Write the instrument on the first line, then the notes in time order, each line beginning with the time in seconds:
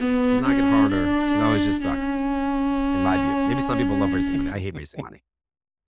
viola
0.00 B3
0.44 C#4
0.89 D4
1.80 C#4